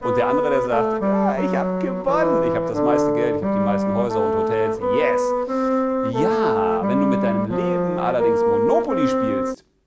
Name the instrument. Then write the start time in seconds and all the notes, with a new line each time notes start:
bassoon
0.01 B3
0.70 A3
0.99 G3
1.35 F#3
2.06 E3
2.73 D3
3.41 G3
4.08 A3
4.80 B3
5.47 C4
6.12 A3
6.80 G3
7.48 F3
8.17 A#3
8.86 C4